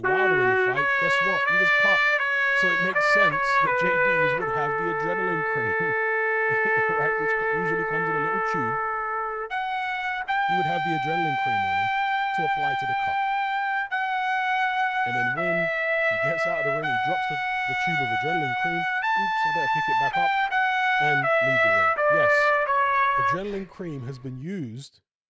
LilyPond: \new Staff \with { instrumentName = "trumpet" } { \time 4/4 \tempo 4 = 82 fis'4 cis''4 d''4 cis''4 | d''8 cis''8 b'4 a'2~ | a'1~ | a'4 fis''4 g''2~ |
g''2. fis''4~ | fis''4 e''2 fis''4~ | fis''2 a''4. g''8 | fis''4 e''4 d''4 cis''4 | }